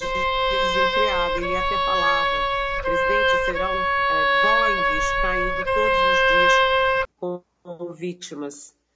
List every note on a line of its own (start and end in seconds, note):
0.00 1.41 C5
1.41 2.82 C#5
2.83 3.54 C5
3.54 5.65 C#5
5.65 7.05 C5